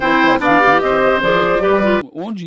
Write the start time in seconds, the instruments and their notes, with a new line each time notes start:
0.00 bassoon C4, clarinet E4, oboe C5, flute G5
0.39 bassoon B3, clarinet D4, oboe D5, flute F5
0.60 clarinet G4
0.80 bassoon C4, oboe C5, flute D#5
1.21 bassoon F3, clarinet G#4, flute D5
1.59 bassoon G3, clarinet G4, oboe B4
1.83 clarinet F4